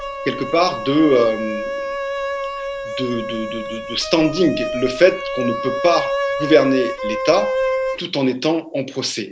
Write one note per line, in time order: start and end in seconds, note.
0.00 4.00 C#5
4.01 5.01 D#5
5.01 6.97 C#5
6.97 7.97 C5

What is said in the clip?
quelque part euh, de, standing, le fait qu'on ne peut pas gouverner l'État tout en étant en procès.